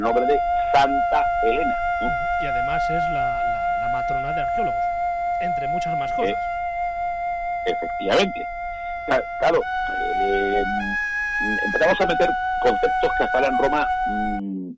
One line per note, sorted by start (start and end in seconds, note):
0.01 9.59 F5
9.59 10.79 F#5
10.79 11.99 G#5
12.00 14.39 F#5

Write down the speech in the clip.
nombre de Santa Elena. Y además es la, la, matrona de arqueólogos, entre muchas más cosas. efectivamente. Claro, eh, empezamos a meter conceptos que hasta ahora en Roma mm,